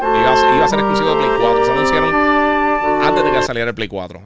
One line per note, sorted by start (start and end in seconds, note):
0.00 0.68 A3
0.00 0.70 F#4
0.00 0.70 C5
0.00 0.71 A5
0.68 1.03 G3
0.68 2.81 G4
0.68 1.05 A#4
0.68 2.10 A#5
1.04 1.39 A3
1.04 1.39 C5
1.39 1.73 A#3
1.39 3.13 D5
1.73 2.08 C4
2.10 2.80 D4
2.10 3.47 A5
2.81 3.47 D3
2.81 3.47 F#4
3.13 3.47 C5